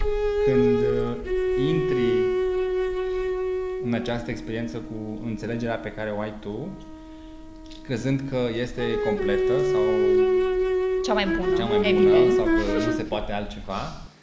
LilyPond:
\new Staff \with { instrumentName = "viola" } { \time 4/4 \tempo 4 = 147 gis'2. fis'4~ | fis'1~ | fis'2 dis'2~ | dis'1~ |
dis'1~ | dis'4. gis'4 fis'4.~ | fis'2.~ fis'8 e'8 | fis'8 gis'8 fis'4. e'8 dis'4 | }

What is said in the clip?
când uh, intri în această experiență cu înțelegerea pe care o ai tu, crezând că este completă sau Cea mai bună, cea mai bună evident. sau că nu se poate altceva